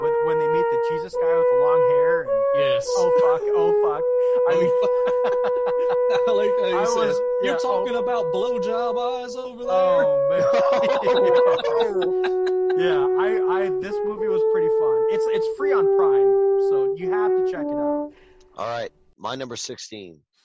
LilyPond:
\new Staff \with { instrumentName = "horn" } { \time 4/4 \tempo 4 = 106 ais'2 b'2 | cis''4 b'4 gis'4 b'4~ | b'1~ | b'1~ |
b'4 cis''2~ cis''8 b'8~ | b'8 ais'8 fis'2.~ | fis'8 gis'8 a'2~ a'8 g'8~ | g'2 fis'4 d'4 | }